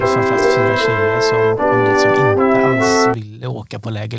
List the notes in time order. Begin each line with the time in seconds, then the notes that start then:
0.00 C4 E4 G4 C5
0.41 B3
0.79 A3 A4
1.57 B3 D4 G4 D5
2.35 C4 E4 E5
2.78 F#4 A4